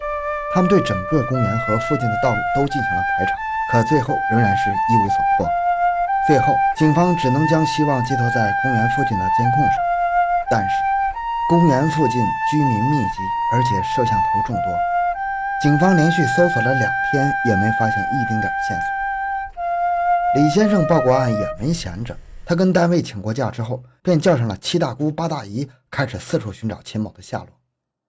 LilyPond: \new Staff \with { instrumentName = "flute" } { \time 4/4 \tempo 4 = 89 d''2 e''4 f''4 | g''4 a''4 g''4 a''8 g''8 | f''4 g''4 a''2 | g''4. a''8 g''8 f''4 g''8~ |
g''8 ais''4 a''2 ais''8~ | ais''8 a''4 f''4 g''4.~ | g''1~ | g''4 f''4. dis''4. | }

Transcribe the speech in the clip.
他们对整个公园和附近的道路都进行了排查，可最后仍然是一无所获。最后，警方只能将希望寄托在公园附近的监控上。但是，公园附近居民密集，而且摄像头众多，警方连续搜索了两天，也没发现一丁点线索。李先生报过案也没闲着。他跟单位请过假之后，便叫上了七大姑八大姨，开始四处寻找秦某的下落。